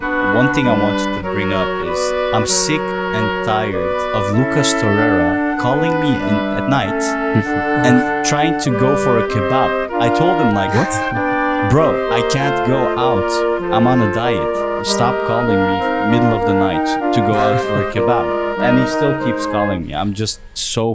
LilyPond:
<<
  \new Staff \with { instrumentName = "flute" } { \time 4/4 \tempo 4 = 97 b'2 cis''4 d''4 | cis''2 d''4 e''4 | fis''2 e''2 | fis''2 d''4 dis''4 |
f''4 g''2 dis''4 | f''8 dis''8 d''4 c''4 d''4 | dis''4 f''2 g''8 f''8~ | f''8 dis''8 d''4 dis''4 c''4 | }
  \new Staff \with { instrumentName = "oboe" } { \time 4/4 fis'4 b'4 ais'4 b'4 | ais'2 b'4 a'4~ | a'4 b'2 a'4~ | a'2 b'4 c''4 |
ais'4. c''8 d''4 c''4~ | c''4 ais'4 a'4 ais'4~ | ais'1 | c''4 ais'2~ ais'8 gis'8 | }
  \new Staff \with { instrumentName = "clarinet" } { \time 4/4 d'2 fis'2~ | fis'2. e'4 | d'2. cis'4 | d'2 g'2 |
f'4 dis'4 d'4 g'4 | f'1 | g'4 d'8 dis'8 f'8 d'8 dis'8 f'8 | g'4 f'4 dis'2 | }
  \new Staff \with { instrumentName = "bassoon" } { \time 4/4 b4 g4 fis4 b4 | fis2 b4 cis'4 | d'4 b4 g4 a4 | d2 g4 c'4 |
d'4 dis'4 b4 c'8 ais8 | a4 ais4 f4 ais8 gis8 | g8 gis8 ais8 c'8 d'8 ais8 dis'8 d'8 | c'8 gis8 ais8 gis8 g8 dis8 gis4 | }
>>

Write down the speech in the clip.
One thing I wanted to bring up is I'm sick and tired of Lucas Torreira calling me in, at night and trying to go for a kebab. I told him like, What? bro, I can't go out. I'm on a diet. Stop calling me middle of the night to go out for a kebab. And he still keeps calling me. I'm just so